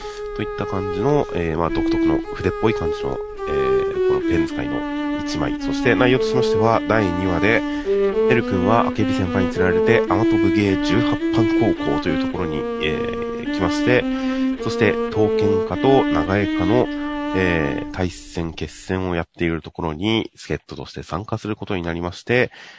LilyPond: \new Staff \with { instrumentName = "viola" } { \time 4/4 \tempo 4 = 107 gis'2. e'4 | gis'2 g'4 fis'8 e'8 | d'2 cis'4 a4 | d'2 g8 a8 b4 |
c'8 b8 a4 e'4 d'4 | e'4 d'8 c'8 ais2 | d'4 c'4 ais4 a4 | d'4 dis'4 d'2 | }